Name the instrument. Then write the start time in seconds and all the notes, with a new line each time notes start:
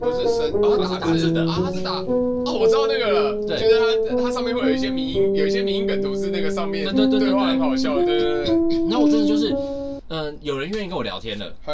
tuba
0.01 B3
0.24 A#3
0.53 G#3
0.76 F#3
1.04 E3
1.55 F#3
2.06 B3
2.58 A3
3.05 G#3
3.59 A3
4.09 B3
4.60 C4
5.13 G3
6.92 C4
7.95 F4
8.46 E4
8.94 D4
9.49 C#4